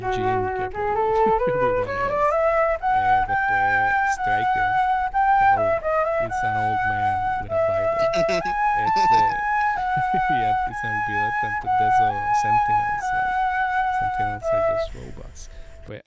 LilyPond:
\new Staff \with { instrumentName = "flute" } { \time 4/4 \tempo 4 = 129 fis'4. gis'8 a'4 b'4 | cis''8 d''8 e''4 fis''4 g''4~ | g''4 fis''2 g''4 | e''8 dis''8 e''8 fis''2~ fis''8 |
e''2 gis''4 a''4 | gis''4 fis''2 gis''4~ | gis''4 fis''4 gis''2 | fis''2. e''4 | }